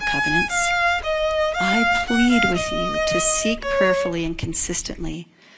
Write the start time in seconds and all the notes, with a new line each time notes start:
0.00 G#5
0.49 F5
1.03 D#5
1.54 F5
2.07 F#5
2.29 F5
2.54 D#5
3.62 C#5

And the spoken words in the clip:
covenants, I plead with you to seek prayerfully and consistently